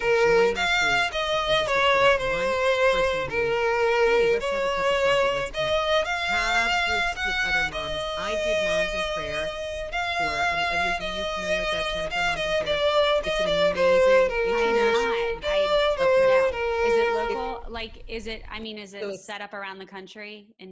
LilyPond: \new Staff \with { instrumentName = "violin" } { \time 4/4 \tempo 4 = 109 ais'4 f''4 dis''4 cis''4 | c''2 ais'2 | cis''2 dis''4 f''4~ | f''4 fis''4 dis''2~ |
dis''2 f''2 | dis''2 f''8 dis''8 d''4 | dis''8 d''8 c''4 ais'2 | d''4 c''4 ais'2 | }